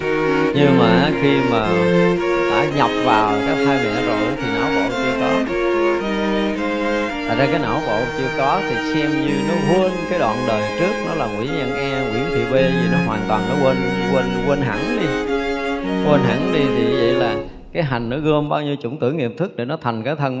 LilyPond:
<<
  \new Staff \with { instrumentName = "violin" } { \time 4/4 \tempo 4 = 110 ais'4 a'4 ais'4 c''4 | cis''4 dis''4 f''2 | fis''4 f''8 dis''8 cis''4 dis''4 | f''2 g''2~ |
g''4 ais''4 gis''2~ | gis''4 f''2 gis''4 | fis''2. gis''8 fis''8 | f''4 dis''2 cis''4 | }
  \new Staff \with { instrumentName = "violin" } { \time 4/4 fis'4 f'2 a'4 | ais'4 gis'2. | ais'4 c''4 ais'2 | c''4 ais'2.~ |
ais'2 c''2~ | c''4 gis'2. | ais'2. gis'4~ | gis'4 ais'4 gis'2 | }
  \new Staff \with { instrumentName = "viola" } { \time 4/4 dis'8 cis'8 c'4 cis'4 f'4~ | f'4 dis'4 cis'4 dis'4 | cis'4 c'4 f'4 dis'4~ | dis'4 d'4 dis'2~ |
dis'1~ | dis'4 cis'2.~ | cis'2. dis'4 | cis'4. c'16 ais16 c'4 f'4 | }
  \new Staff \with { instrumentName = "cello" } { \time 4/4 dis4 f4 ais,4 f4 | ais4 c'4 cis'4 c'4 | ais4 a4 ais8 gis8 g4 | gis4 ais4 dis2 |
dis'4 g4 gis2~ | gis4 cis'2 f4 | fis2. c'4 | cis'4 fis4 gis4 cis4 | }
>>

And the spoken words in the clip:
Nhưng mà khi mà đã nhập vào cái thai mẹ rồi thì não bộ chưa có. Thật ra cái não bộ chưa có thì xem như nó quên cái đoạn đời trước nó là Nguyễn Văn E, Nguyễn Thị B gì nó hoàn toàn nó quên quên quên hẳn đi. Quên hẳn đi thì vậy là cái hành nó gom bao nhiêu chủng tử nghiệp thức để nó thành cái thân